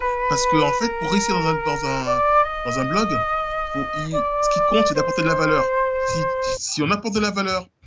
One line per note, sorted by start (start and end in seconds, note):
0.00 0.80 B4
0.80 2.03 A#4
2.05 2.44 D5
2.44 4.08 D#5
4.11 4.94 D5
4.94 6.57 C5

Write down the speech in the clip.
Parce que, en fait, pour réussir dans un, dans un, dans un blog, faut, ce qui compte, c'est d'apporter de la valeur. Si, si on apporte de la valeur,